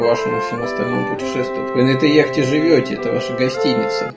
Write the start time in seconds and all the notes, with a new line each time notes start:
0.00 A3 E4 A4 C5
0.30 F4
0.57 B3 E4 G4 D5
0.89 D4
1.18 C4 E5
1.75 C3
2.37 C4
2.95 B3 G4 C5
3.53 A3 A4 F5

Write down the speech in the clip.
вашему всему остальному путешествию. Вы на этой яхте живете, это ваша гостиница.